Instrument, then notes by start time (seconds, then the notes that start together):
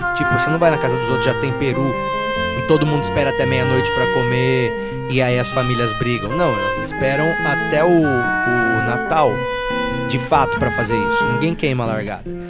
oboe
0.00 F4
0.60 A#4
1.72 C5
2.85 A#4
5.16 D#5
6.29 C5
6.90 G#4
8.01 F#4
9.15 B4
10.31 A#4
10.59 G#4
10.89 A#4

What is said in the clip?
Tipo, você não vai na casa dos outros, já tem peru, e todo mundo espera até meia-noite para comer e aí as famílias brigam. Não, elas esperam até o, o Natal de fato para fazer isso. Ninguém queima a largada.